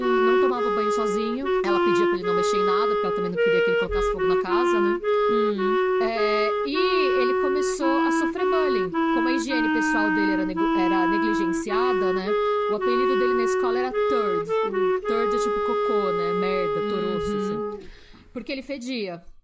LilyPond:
\new Staff \with { instrumentName = "clarinet" } { \time 4/4 \tempo 4 = 108 fis'4 gis'4. fis'8 f'4 | gis'2 ais'4 gis'8 fis'8 | f'4 gis'4 fis'4 gis'4 | fis'2 e'4 fis'4 |
e'4 dis'2 e'4~ | e'4 fis'4 gis'4 fis'4~ | fis'4 gis'4 a'8 fis'8 gis'4~ | gis'1 | }